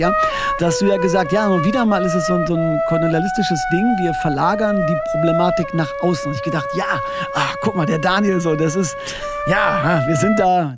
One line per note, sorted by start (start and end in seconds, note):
0.01 0.29 D#5
0.29 0.60 C#5
0.63 1.23 B4
1.23 1.85 C#5
1.87 2.49 D#5
2.53 3.11 E5
3.11 4.36 F#5
4.39 5.00 D#5
5.00 5.62 E5
5.62 9.20 C#5
9.20 9.82 D5
9.82 10.45 E5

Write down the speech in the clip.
ja. Da hast du ja gesagt, ja, und wieder mal ist es so ein, so ein kolonialistisches Ding. Wir verlagern die Problematik nach außen. Und ich gedacht, ja, ach, guck mal, der Daniel so, das ist, ja, wir sind da,